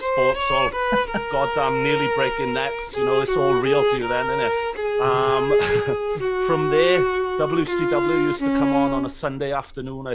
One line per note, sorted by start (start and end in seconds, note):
0.00 0.35 C5
0.35 0.71 C#5
0.72 1.06 B4
1.06 2.89 A#4
2.93 3.27 G#4
3.27 3.64 F#4
3.64 4.00 G#4
4.01 4.74 A#4
4.76 6.19 G#4
6.19 7.66 F#4
7.66 8.39 F4
8.39 9.12 C#4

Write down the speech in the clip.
sports hall. Goddamn, nearly breaking necks. You know, it's all real to you then, isn't it? Um, from there, WCW used to come on on a Sunday afternoon, I